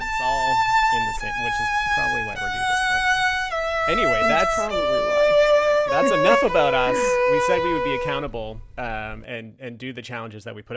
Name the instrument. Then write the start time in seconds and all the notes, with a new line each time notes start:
violin
0.00 A5
1.19 G#5
2.35 F#5
3.50 E5
4.70 D5
5.87 C#5
6.48 B4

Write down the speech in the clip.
It's all in the same, which is probably why we're doing this podcast. Anyway, That's that's probably why. that's enough about us. We said we would be accountable um, and and do the challenges that we put